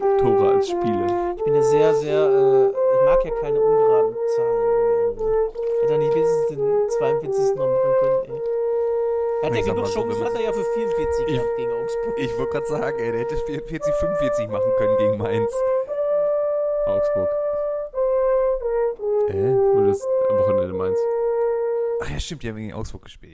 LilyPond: \new Staff \with { instrumentName = "horn" } { \time 4/4 \tempo 4 = 87 g'4 f'4 a'4 g'4 | c''8. ais'16 a'4 ais'4. a'8 | ais'4. gis'8 ais'8 g'8 c''4 | ais'1~ |
ais'1 | d''4 c''4 ais'8 c''8 d''4~ | d''2 c''4 ais'8 gis'8 | g'4 c''4 ais'2 | }